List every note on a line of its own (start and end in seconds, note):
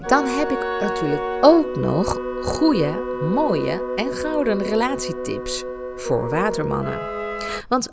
0.00 1.59 A#3
0.00 6.82 F#4
0.00 1.61 C#5
0.00 1.60 F#5
1.59 5.99 B3
1.59 7.61 B4
1.59 6.80 D#5
6.03 6.81 A#3
6.80 7.61 G#3
6.80 7.61 G#4
6.80 7.60 E5